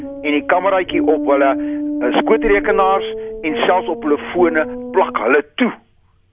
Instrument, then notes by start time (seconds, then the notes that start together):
tuba
0.00 C#4
0.90 D4
2.62 A3
3.48 A#3
4.36 B3